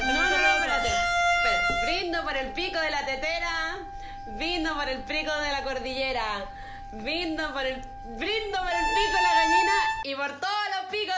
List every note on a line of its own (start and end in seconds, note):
0.00 0.67 G5
0.67 2.00 F5
2.00 8.66 G5
8.70 10.03 A5